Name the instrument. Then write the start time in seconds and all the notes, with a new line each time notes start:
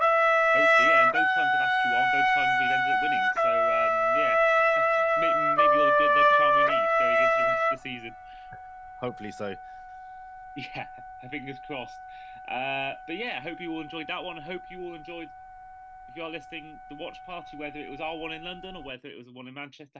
trumpet
0.00 E5
1.13 F#5
3.36 E5
5.57 D5
6.68 E5
7.76 F#5